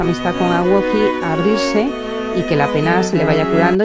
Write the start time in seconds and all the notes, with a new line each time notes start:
0.00 B2 B3 F#4 D#5
0.31 C#4
0.62 B3 D#4 B4
1.20 A#3 C#4 C#5
1.85 A3 B3 D#5
2.49 G#3 B4
2.81 F#3 A4
3.12 E3 C#4 G#4 E5
3.40 F#3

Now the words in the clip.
amistad con Awoki abrirse y que la pena se le vaya curando